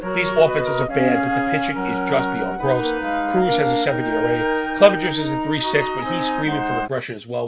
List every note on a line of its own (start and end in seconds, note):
0.00 0.43 F#3
0.00 0.87 F#4
0.00 0.45 A#4
0.00 0.43 C#5
0.43 0.86 B3
0.43 0.64 B4
0.43 0.88 D#5
0.64 0.85 A#4
0.87 1.28 C#4
0.87 2.59 C#4
0.87 1.74 G#4
0.87 1.74 F5
1.28 1.71 C#3
1.74 2.59 F#3
1.74 2.58 A#4
1.74 3.01 F#5
2.58 2.79 B3
2.58 3.45 D#4
2.58 3.42 B4
2.79 3.01 A#3
3.01 3.44 G#3
3.01 3.86 F5
3.42 3.87 A#3
3.42 3.88 D4
3.42 5.56 A#4
3.86 5.15 D#3
3.86 5.59 D#4
3.86 5.14 G5
5.15 6.03 D#4
5.15 6.00 A#5
5.58 6.01 F#4
5.58 6.44 D#5
6.00 6.45 C4
6.00 6.86 D#4
6.00 6.43 G#5
6.45 6.88 G#3
6.45 6.88 C5
6.45 6.88 F#5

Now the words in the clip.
These offenses are bad, but the pitching is just beyond gross. Cruz has a 7 ERA. Clevinger's is a 3 6, but he's screaming for regression as well.